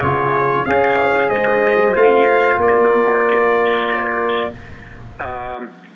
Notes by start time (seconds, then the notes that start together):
0.00 C#3 F4 G#4 C#5
0.65 C#4 G#4 C#5 F5
1.29 G#3 C5 D#5
1.95 A3 F4 F5
2.57 A#3 A#4 D5